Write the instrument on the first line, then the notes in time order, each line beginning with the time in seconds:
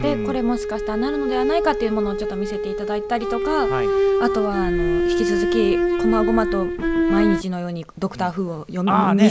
viola
0.00 G#4
3.21 G4
4.52 F4
6.80 E4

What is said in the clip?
ね、うん。これもしかしたらなるのではないかっていうものをちょっと見せていただいたりとか、はい。あとはあの引き続きこまごまと毎日のように「ドクター風を読み,、ね。